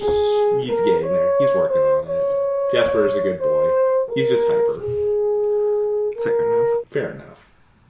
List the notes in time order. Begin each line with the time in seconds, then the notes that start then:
0.00 G#4
0.68 A#4
1.02 C#5
1.69 C5
2.05 C#5
3.39 C5
4.08 A#4
4.79 G#4
6.15 A#4